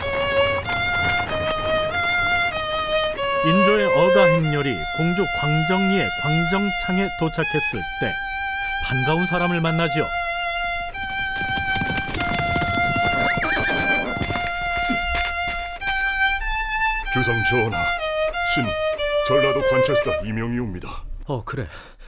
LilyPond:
\new Staff \with { instrumentName = "violin" } { \time 4/4 \tempo 4 = 95 cis''4 f''4 dis''4 f''4 | dis''4 cis''4 c''4 f''4~ | f''2.~ f''8. gis''16~ | gis''16 g''2. f''8.~ |
f''4~ f''16 g''2 f''8.~ | f''4~ f''16 g''4 f''4.~ f''16~ | f''4 g''4 a''4 g''4 | f''8 dis''8 f''8 dis''8 d''4 c''8 d''16 dis''16 | }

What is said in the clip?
인조의 어가 행렬이 공주 광정리의 광정창에 도착했을 때 반가운 사람을 만나죠. 주상 전하, 신 전라도 관찰사 이명이옵니다. 어, 그래.